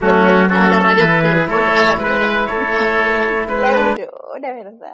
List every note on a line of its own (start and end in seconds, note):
0.01 0.98 F#3
0.01 0.49 A3
0.01 0.48 C#4
0.01 0.49 F#4
0.48 0.98 C#4
0.48 0.73 F#4
0.48 0.98 A4
0.75 1.23 A4
0.98 1.47 E3
0.98 3.70 E4
0.98 1.48 B4
1.23 1.48 G#4
1.47 1.97 A3
1.47 1.97 A4
1.47 2.00 C#5
1.97 2.47 G#3
1.97 2.48 B4
1.97 2.46 B4
2.46 3.47 A3
2.46 3.48 A4
2.46 3.45 C#5
3.47 3.97 G#3
3.47 3.97 B4
3.74 3.97 D4